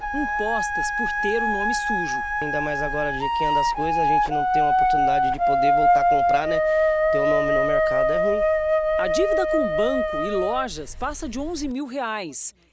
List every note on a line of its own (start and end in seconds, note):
0.00 3.19 G#5
3.19 3.73 A#5
3.74 4.28 G#5
4.29 5.36 F#5
5.37 6.41 F5
6.41 10.69 D#5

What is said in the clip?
impostas por ter o nome sujo. Ainda mais agora, de que anda as coisas, a gente não tem uma oportunidade de poder voltar a comprar, né? Ter o nome no mercado é ruim. A dívida com banco e lojas passa de 11 mil reais.